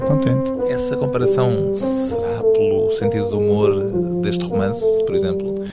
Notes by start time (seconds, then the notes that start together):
0.00 C4
0.58 B3
1.20 G3
1.80 C4
2.10 A#3
2.40 A3
3.01 A#3
3.30 G#3
3.61 G3
3.92 F3
4.50 A#3
4.80 A3
5.09 G3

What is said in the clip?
contente. Essa comparação será pelo sentido do humor deste romance, por exemplo?